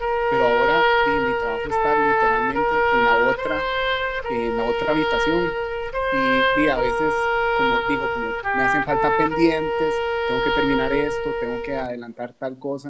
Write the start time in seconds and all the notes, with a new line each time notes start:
0.00 A#4
1.69 A4
2.54 A#4
3.37 C5
4.23 A#4
5.93 C5
6.76 A#4
8.43 G4
8.87 A4
9.30 A#4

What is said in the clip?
Pero ahora mi trabajo está literalmente en la otra, en la otra habitación. Y di, a veces, como digo, como me hacen falta pendientes, tengo que terminar esto, tengo que adelantar tal cosa.